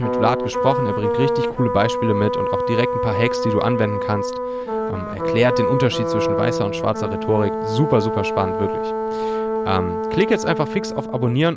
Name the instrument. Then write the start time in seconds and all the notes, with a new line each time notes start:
bassoon
0.00 B2
0.52 B3
1.01 A#3
1.55 B3
4.65 A3
4.91 G#3
5.16 E3
5.40 B3
5.89 E3
6.92 A3